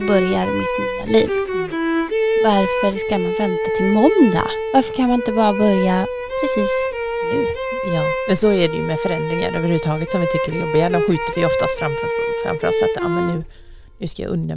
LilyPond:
\new Staff \with { instrumentName = "violin" } { \time 4/4 \tempo 4 = 143 fis'4 b'4. a'8 g'8 fis'8 | e'4 a'4 b'4 a'4~ | a'1 | b'2. c''4~ |
c''8 ais'4. c''2 | ais'1 | c''4 ais'4 gis'8 ais'8 c''4 | ais'2 a'4 f'4 | }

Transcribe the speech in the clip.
börjar mitt nya liv. Mm. Varför ska man vänta till måndag? Varför kan man inte bara börja precis nu? Ja, men så är det ju med förändringar överhuvudtaget som vi tycker är jobbiga. De skjuter vi oftast framför, framför oss att ja, men nu, nu ska jag unna